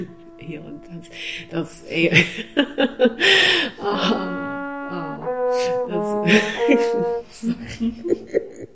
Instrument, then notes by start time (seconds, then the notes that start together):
trombone
0.00 E4
3.89 C#4
5.24 B3
5.88 G#3
6.57 A#3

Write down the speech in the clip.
heel intens. Dat is ah, ah, dat is... Sorry.